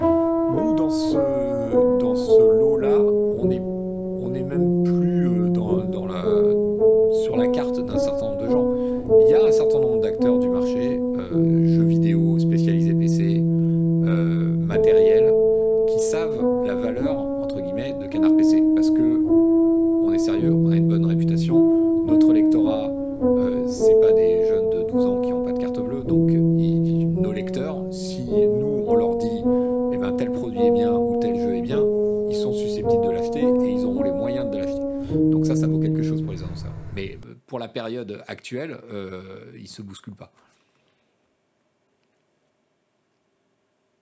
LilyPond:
\new Staff \with { instrumentName = "tuba" } { \time 4/4 \tempo 4 = 53 e'8 dis'8 cis'8 b8 a8 gis8 fis4 | f4 fis8 gis8 a8 b8 cis'8 b8 | a4 b4 e2~ | e4 a4. b8 cis'4 |
dis'4 e'4 e4 e'8 dis'8 | cis'8 b8 a4 b4 e4 | fis4 gis8 ais8 b4 ais4 | gis4 ais8 b8 cis'4 dis4 | }